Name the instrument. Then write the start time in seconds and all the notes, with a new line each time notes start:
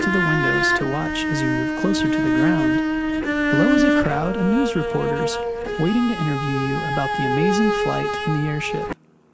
cello
0.00 F4
0.79 D#4
3.24 D4
4.06 A#3
5.65 G#4